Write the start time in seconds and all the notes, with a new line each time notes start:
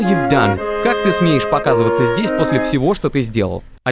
0.00 C#4 F4 G#4 F5
0.29 F#4 A#4
0.55 G#3 G#4 C5 D#5
1.63 A#3 F4 A#4 C#5
2.19 C4 D#4 D#5
2.47 G#4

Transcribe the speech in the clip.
you've done? Как ты смеешь показываться здесь после всего, что ты сделал? А